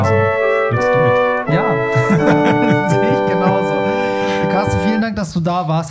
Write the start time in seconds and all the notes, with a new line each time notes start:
0.00 A3 A4 C#5 E5
0.40 G4
0.72 B3 F#4 B4 D5
1.44 C#4 E4 A4 E5
2.18 D4 F#5
2.89 G3 B4 G5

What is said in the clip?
Also let's do it. Ja, sehe ich genauso. Carsten, vielen Dank, dass du da warst.